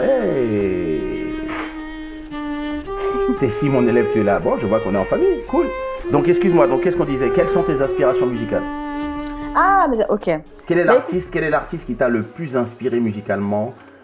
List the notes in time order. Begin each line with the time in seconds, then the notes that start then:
0.00 D#4
2.31 D4
2.86 G4
3.37 G#4
4.42 A#4
5.47 C5
6.03 F4
7.06 G4
7.83 F#4
8.33 D4